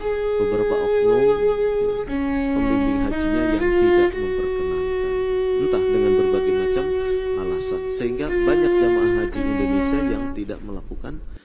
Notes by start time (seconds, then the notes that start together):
0.00 G#4
2.07 C#4
3.10 D#4
3.60 F4
4.12 F#4
8.28 F4
9.33 C#4